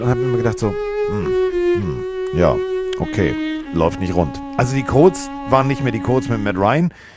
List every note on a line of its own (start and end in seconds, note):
0.00 0.58 F#4
0.61 1.21 G#4
1.21 1.50 F#4
1.50 1.80 F4
1.82 3.01 F#4
3.01 3.62 D#4
3.64 6.67 C#4